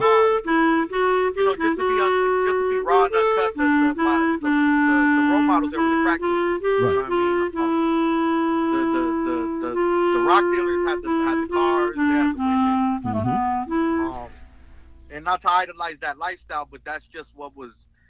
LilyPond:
\new Staff \with { instrumentName = "clarinet" } { \time 4/4 \tempo 4 = 136 a'4 e'4 fis'4 g'8 e'8 | fis'2~ fis'8 g'8 a'4 | d'4 e'4 d'2~ | d'4 e'4 f'4 g'4 |
f'4 e'2.~ | e'2 f'2~ | f'4 e'4 f'4 d'4 | c'4. b16 a16 b4 e'4 | }